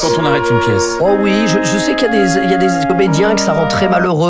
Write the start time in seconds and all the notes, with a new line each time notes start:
0.00 A#3 F4 A#4 C#5
1.02 C4 D#4 G#4 D#5
2.06 C#4 F5
3.04 G3 A#4
3.10 D#5
3.57 A#3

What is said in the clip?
quand on arrête une pièce. Oh oui, je, je sais qu'il y a des il y a des comédiens que ça rend très malheureux.